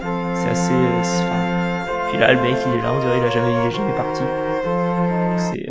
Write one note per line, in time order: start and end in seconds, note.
0.00 1.86 F3
0.00 1.87 C4
0.00 1.86 A4
0.00 2.77 F5
1.86 2.79 A3
1.86 3.72 F4
1.86 2.78 C5
2.81 3.70 A#3
2.81 4.64 A#4
2.81 3.25 D#5
3.25 3.71 C#5
3.70 4.62 D#3
3.70 4.63 F#4
3.70 5.54 C5
4.63 5.54 F3
4.63 5.09 F4
4.63 5.54 A4
5.09 5.54 D#4